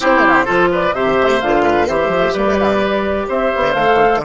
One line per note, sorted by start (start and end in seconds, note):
0.00 0.46 C4
0.00 0.45 E4
0.00 0.45 G4
0.00 0.73 C5
0.45 0.93 F3
0.45 0.92 F4
0.45 0.68 A4
0.71 0.94 B4
0.71 0.94 D5
0.93 1.40 C3
0.93 1.41 G4
0.93 1.63 C5
0.93 1.40 E5
1.40 1.88 D3
1.40 1.88 F4
1.40 1.87 F5
1.63 1.86 B4
1.87 2.08 E3
1.87 3.76 G4
1.87 2.33 C5
1.87 2.34 E5
2.08 2.31 F3
2.33 3.27 G3
2.33 3.26 B4
2.33 3.27 D5
3.28 3.52 C4
3.28 4.21 C5
3.28 3.73 E5
3.55 3.74 B3
3.73 4.21 A3
3.73 4.21 A4
3.73 4.20 F5